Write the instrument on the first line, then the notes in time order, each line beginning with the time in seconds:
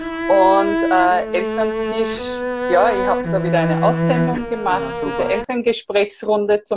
cello
0.00 E4
1.08 A3
2.17 B3
3.24 E3
4.37 A#3